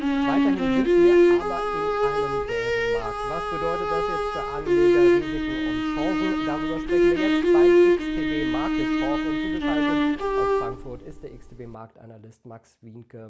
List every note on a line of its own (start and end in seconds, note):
0.00 0.55 C#4
0.57 0.85 C4
0.85 1.40 F4
1.40 2.48 G#4
2.48 3.01 A#4
3.01 4.66 G#4
4.66 5.21 F4
5.21 6.86 D#4
6.88 7.15 F4
7.15 7.42 D#4
7.42 7.97 F4
7.98 9.60 D#4
9.60 10.15 D4
10.19 10.74 G4